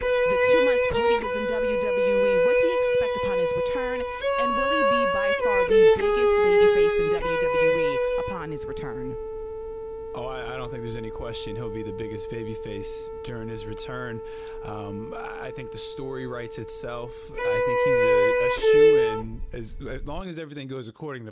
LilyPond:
\new Staff \with { instrumentName = "violin" } { \time 4/4 \tempo 4 = 100 b'4. ais'8 b'2~ | b'2. cis''4~ | cis''4 b'8 a'8 gis'2 | b'2 a'2~ |
a'1~ | a'1~ | a'1~ | a'4 b'2 a'4 | }